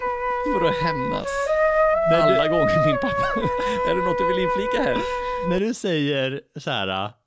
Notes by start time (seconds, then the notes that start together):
0.00 B4
1.22 C#5
1.46 D#5
1.94 E5
2.43 D#5
2.92 C#5
3.40 B4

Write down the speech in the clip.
för att hämnas. Nej, du- Alla gånger min pappa. är det något du vill inflika här? När du säger så här,